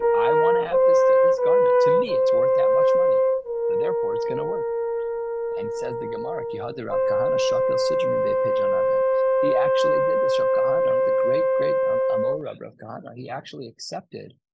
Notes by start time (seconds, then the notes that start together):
0.00 A#4
0.71 C5
1.37 B4
2.07 C5
3.45 A#4
6.88 C5